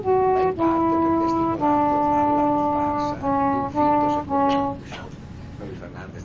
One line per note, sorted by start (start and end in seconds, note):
0.00 0.53 F#4
0.53 1.56 E4
1.56 3.15 D4
3.17 3.70 C#4
3.71 4.24 D4
4.24 4.77 C#4